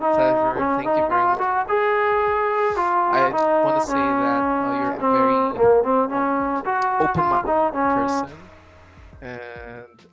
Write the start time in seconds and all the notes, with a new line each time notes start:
0.00 D#4
0.57 C#4
0.84 D#4
1.10 F4
1.38 F#4
1.68 G#4
2.76 F4
3.32 D#4
3.87 C#4
5.00 C4
5.55 A#3
5.83 C4
6.09 C#4
6.65 F#4
7.16 F4
7.46 D#4
7.72 C#4